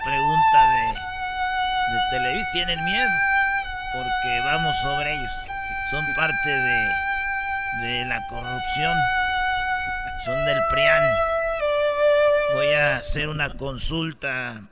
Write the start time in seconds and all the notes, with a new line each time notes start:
0.00 A5
0.95 F#5
2.75 G5
3.64 F#5
5.47 G5
8.43 F#5
10.24 E5
11.60 D5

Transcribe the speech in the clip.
pregunta de, de Televisa. Tienen miedo porque vamos sobre ellos. Son parte de, de la corrupción. Son del PRIAN. Voy a hacer una consulta